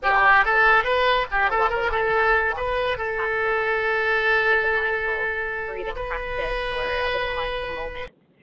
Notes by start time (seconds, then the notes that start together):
0.03 G4
0.44 A4
0.84 B4
1.31 G4
1.50 A4
1.69 A#4
1.91 A4
2.56 B4
2.97 A4
5.95 B4